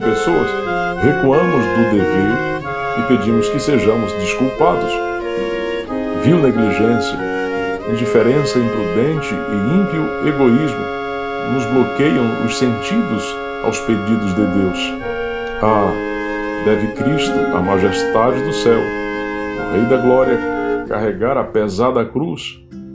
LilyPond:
<<
  \new Staff \with { instrumentName = "clarinet" } { \time 4/4 \tempo 4 = 92 fis''4 f''8 fis''8 gis''4 fis''4 | f''4 dis''2 f''4 | cis''4 dis''4 f''4 fis''8 f''8 | dis''2 f''2~ |
f''1~ | f''2. g''4 | gis''2 f''4 g''4 | gis''2 f''2 | }
  \new Staff \with { instrumentName = "viola" } { \time 4/4 c''2 cis''8 c''8 ais'8 c''8 | cis''4 c''2. | ais'4 gis'2 ais'4 | c''2 cis''2~ |
cis''1~ | cis''1 | c''2 gis'4 ais'4 | c''2. ais'8 gis'8 | }
  \new Staff \with { instrumentName = "clarinet" } { \time 4/4 a'8 gis'4 fis'8 f'4 fis'4 | gis'2. f'4~ | f'4 dis'4 cis'2 | gis'1~ |
gis'1~ | gis'2. ais'4 | dis'2 cis'2 | dis'2. d'4 | }
  \new Staff \with { instrumentName = "tuba" } { \time 4/4 gis8 g8 f4 ais4 dis4 | cis4 gis2 a4 | ais4 c'4 cis'4 fis4 | gis2 cis'2~ |
cis'1~ | cis'2 c'4 ais4 | gis2 cis'8 c'8 ais4 | gis2. ais4 | }
>>